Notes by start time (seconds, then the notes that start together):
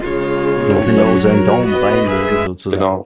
0.00 C#3 G#3 F4 C#5
0.82 F#3 C#4 F#4
1.24 F#4 A#4
1.63 B3 B4 D#5
2.06 A#3 G#4 E5
2.30 G#3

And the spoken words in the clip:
Man kann ja auch seinen Daumen reinlegen, sozusagen, Genau.